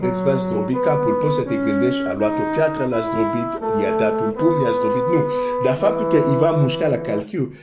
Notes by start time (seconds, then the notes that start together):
0.00 F#3
0.72 B3
1.44 C#4
2.18 D#4
2.90 E4
3.60 A3
4.35 B3
5.77 E3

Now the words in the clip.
îți va zdrobi capul, poți să te gândești, a luat o piatră, l-a zdrobit, i-a dat un pumn, i-a zdrobit. Nu. Dar faptul că îi va mușca la calchiu